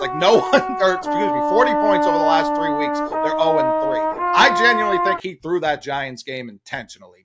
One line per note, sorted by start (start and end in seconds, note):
0.00 1.03 F#4
1.03 3.10 D4
3.12 4.16 D#4
4.17 5.20 F4